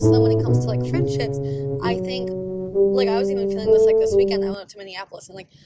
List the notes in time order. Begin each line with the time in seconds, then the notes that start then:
0.00 A2
0.46 B2
0.92 C#3
1.82 F#3
2.73 G3
3.65 A3
4.10 G3